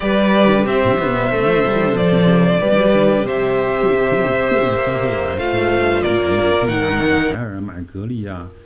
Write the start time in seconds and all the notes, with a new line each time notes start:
0.00 G3 G4 B4 D5
0.65 C4 C5 E5
0.98 B3
1.31 A3 A4
1.66 G3
1.93 F3 D5
2.60 G3 G4 B4
3.26 C3 C5 E5
4.73 A#3
5.37 A3 F4 F5
6.02 A#3 A#4 D5
6.67 D#3 D#4 F#5